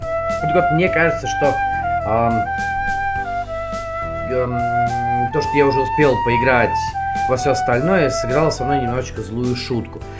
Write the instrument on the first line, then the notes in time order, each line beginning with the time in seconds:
flute
0.00 E5
0.39 F5
0.80 E5
1.22 G5
1.82 F5
1.99 E5
2.24 F5
2.45 G5
3.24 F5
3.45 E5
4.49 F5
4.88 G5
5.30 A5
6.10 A#5
6.50 A5
6.93 G5
7.35 F#5
7.77 E5
8.55 F#5